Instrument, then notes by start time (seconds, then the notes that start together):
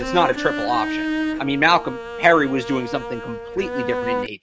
cello
0.00 C4
0.35 D4
0.69 D#4
1.37 A#3
3.60 B3